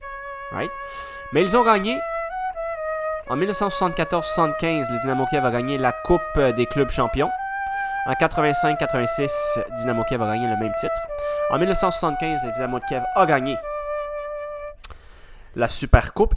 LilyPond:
\new Staff \with { instrumentName = "flute" } { \time 4/4 \tempo 4 = 130 cis''2. dis''4 | e''4 fis''8 e''8 dis''4 cis''4~ | cis''4 dis''4 e''4 fis''4 | dis''2. e''8 fis''8 |
g''2 f''4 e''4 | d''4 e''4 fis''4 e''4 | d''4 e''4 fis''4 e''8 fis''16 g''16 | fis''4 e''8 d''2~ d''8 | }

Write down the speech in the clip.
Mais ils ont gagné. En 1974-75, le Dynamo Kiev a gagné la Coupe des clubs champions. En 85-86, Dynamo Kiev a gagné le même titre. En 1975, le Dynamo Kiev a gagné la Super Coupe.